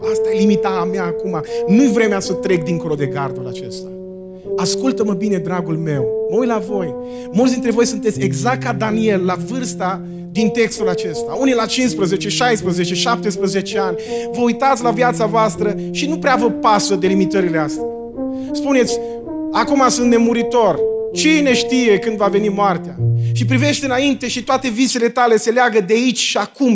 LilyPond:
\new Staff \with { instrumentName = "tuba" } { \time 4/4 \tempo 4 = 81 a2 ais4 b4 | fis2 g2 | a4 b4 c'4 c4 | f2 ais8 a8 ais4 |
dis4 f4 g8 a8 ais4 | e4 f4 d'4 dis'4 | ais8 c'8 d'8 ais8 dis'8 d'8 c'8 ais8 | a8 f8 ais4 f4 ais,4 | }